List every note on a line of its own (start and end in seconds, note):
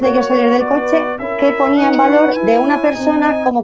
0.00 0.59 A#3
0.00 1.18 F#4
0.00 0.59 C#5
0.59 1.18 B3
0.59 1.19 B4
0.59 1.18 D5
1.18 1.77 C#4
1.18 1.75 E4
1.18 1.78 A#4
1.18 1.76 E5
1.75 2.05 D#4
1.75 2.35 D#4
1.75 2.64 B4
1.75 2.33 F#5
2.07 2.36 F#4
2.33 2.94 E4
2.33 2.93 E4
2.33 3.51 G#5
2.64 2.94 C#5
2.93 3.51 C4
2.93 3.51 D#4
2.93 3.51 D#5